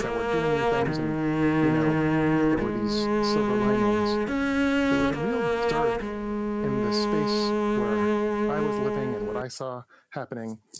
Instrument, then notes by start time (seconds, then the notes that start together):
cello
0.00 A#3
0.86 D#3
2.59 G#3
4.27 C#4
5.13 A#3
6.00 G#3